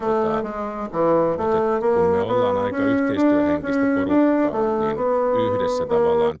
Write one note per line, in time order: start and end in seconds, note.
0.00 0.42 A3
0.42 0.88 G#3
0.92 1.37 E3
1.37 1.80 A3
1.80 2.25 A#3
2.27 2.70 B3
2.70 3.15 C#4
3.15 3.60 D4
3.62 4.07 C#4
4.07 4.52 D4
4.52 4.95 A3
4.95 5.86 B3
5.88 6.32 A#3